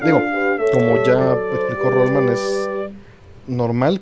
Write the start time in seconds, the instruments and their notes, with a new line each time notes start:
0.00 tuba D4, horn F4 A4, trumpet F5
0.31 horn G4 B4
0.58 tuba A3, horn A4 C#5, trumpet E5
0.88 tuba G3
1.16 tuba F#3, horn D5, trumpet D5
1.48 horn C5
1.73 tuba G3, horn G4 B4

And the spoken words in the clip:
digo, como ya explicó Rollman, es normal